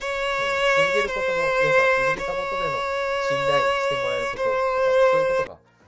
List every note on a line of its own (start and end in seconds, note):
0.00 1.07 C#5
1.07 2.16 C5
2.18 4.36 C#5
4.36 5.45 C5